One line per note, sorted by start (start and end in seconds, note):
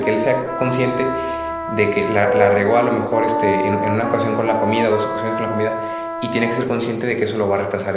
0.00 0.44 D#4
0.45 2.22 E4
2.22 2.66 B3
2.66 3.09 C#4
3.09 3.98 D4
4.01 4.44 C#4
4.44 4.88 D4
4.90 6.68 E4